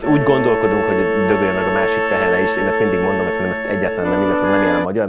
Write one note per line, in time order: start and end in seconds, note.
0.00 4.03 A3
0.00 4.01 E4
0.00 4.41 A4
0.00 4.02 C#5
4.01 4.85 B3
4.01 4.85 D4
4.01 4.85 D5
4.41 4.84 G#4